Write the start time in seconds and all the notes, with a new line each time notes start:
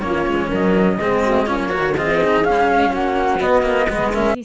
0.00 A#3 C#4 F4 C#5
0.26 G#3
0.49 F#3 A#4 D#5
0.98 G#3 C4 G#4
1.24 F#4
1.46 A#3 C#4 F4 C#5
1.69 F#4 A#4
1.95 C4 F4 G#4 D#5
2.23 D#4
2.43 C#4 F5
2.90 A#3 F#4 F#5
3.39 B3 D#5
3.62 A#3
3.88 G#3 B3 B4
4.12 C#4 A#4 E5